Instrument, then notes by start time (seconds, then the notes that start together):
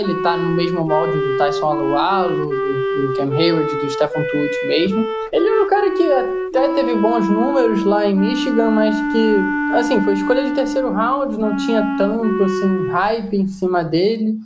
clarinet
0.00 F#4
0.86 G4
1.67 E4
2.05 F#4
2.47 G4
3.27 A4
4.09 B4
4.88 A4
5.34 G4
5.70 F#4
6.51 E4
8.12 D4
11.37 C#4
12.19 F#4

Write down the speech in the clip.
Ele tá no mesmo molde do Tyson Alualo, do, do Cam Hayward Do Stephen Tuitt mesmo. Ele era um cara que até teve bons números lá em Michigan, mas que, assim, foi escolha de terceiro round, não tinha tanto, assim, hype em cima dele.